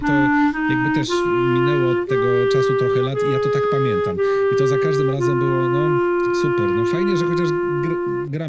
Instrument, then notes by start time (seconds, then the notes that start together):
clarinet
0.01 D4
0.52 D#4
1.07 F4
2.06 G4
3.12 G#4
4.15 G4
5.17 F4